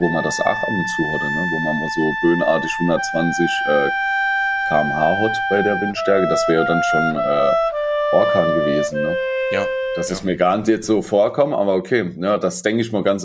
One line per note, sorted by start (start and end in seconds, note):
0.00 2.95 A5
2.95 5.92 G5
5.95 6.54 E5
6.54 7.13 F5
7.14 7.71 E5
7.71 8.90 D5
8.91 10.10 C5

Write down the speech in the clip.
wo man das auch ab und zu hatte, ne? wo man mal so böenartig 120 äh, kmh hat bei der Windstärke. Das wäre dann schon äh, Orkan gewesen. Ne? Ja. Das ja. ist mir gar nicht jetzt so vorkommen, aber okay, ja, das denke ich mal ganz